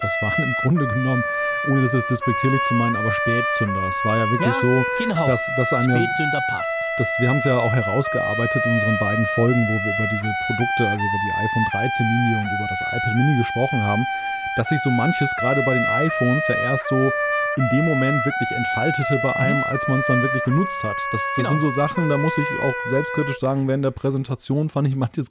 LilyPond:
\new Staff \with { instrumentName = "trumpet" } { \time 4/4 \tempo 4 = 82 e''4 d''2 cis''4 | d''4 cis''4 b'4 e''4 | fis''4 e''2 dis''4~ | dis''4 e''4 fis''8 g''8 a''4 |
g''4 fis''4 g''2 | fis''4 e''4 dis''4 d''4 | e''4 fis''4 e''4 d''4 | cis''2 b'2 | }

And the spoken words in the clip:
Das waren im Grunde genommen, ohne das jetzt despektierlich zu meinen, aber Spätzünder. Es war ja wirklich ja, so, genau. dass, dass einem Spätzünder ja, passt. Das, wir haben es ja auch herausgearbeitet in unseren beiden Folgen, wo wir über diese Produkte, also über die iPhone 13 Linie und über das iPad Mini gesprochen haben, dass sich so manches gerade bei den iPhones ja erst so in dem Moment wirklich entfaltete bei einem, mhm. als man es dann wirklich genutzt hat. Das, das genau. sind so Sachen, da muss ich auch selbstkritisch sagen, während der Präsentation fand ich manches